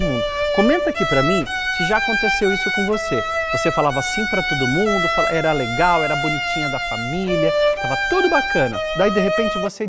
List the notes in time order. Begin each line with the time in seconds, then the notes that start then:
0.00 D5
0.94 E5
1.45 F#5
1.94 G5
2.41 F#5
2.92 E5
3.88 F#5
4.85 E5
5.32 F5
7.27 D5
7.76 G5
8.72 D#5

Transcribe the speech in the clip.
mundo. Comenta aqui para mim se já aconteceu isso com você. Você falava sim para todo mundo, era legal, era bonitinha da família, tava tudo bacana. Daí de repente você